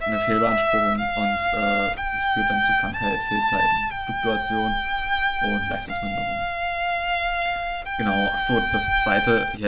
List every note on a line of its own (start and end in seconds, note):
0.00 0.97 E5
0.97 1.96 F5
1.96 2.93 G5
2.93 3.90 A5
3.90 5.87 G5
5.89 7.85 F5
7.85 9.57 G5